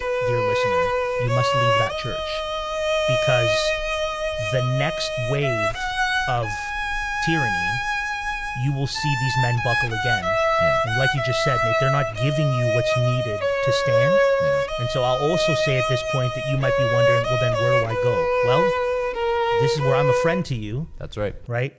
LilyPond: \new Staff \with { instrumentName = "violin" } { \time 4/4 \tempo 4 = 94 b'2 cis''4 dis''4~ | dis''1~ | dis''8 e''8 fis''4 gis''2~ | gis''2 a''4 gis''8 fis''8 |
e''4 fis''8 e''4. dis''4~ | dis''4 cis''2 dis''4~ | dis''2 cis''4 dis''8 cis''8 | b'2 ais'4 b'4 | }